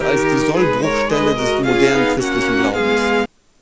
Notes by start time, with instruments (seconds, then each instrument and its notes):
0.00 cello D#3, viola D#4, violin G4 A#4
0.52 cello G#3, violin G#4 B4
0.82 violin A#4 C#5
1.07 viola G#4, violin B4 D#5
1.35 viola F#4, violin A#4
1.63 cello C#4, viola F4, violin G#4 F5
1.90 cello B3, viola D#4
2.17 cello A#3, viola C#4, violin F#4 F#5
2.72 cello G#3, viola B3, violin G#4 F5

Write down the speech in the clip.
als die Sollbruchstelle des modernen christlichen Glaubens.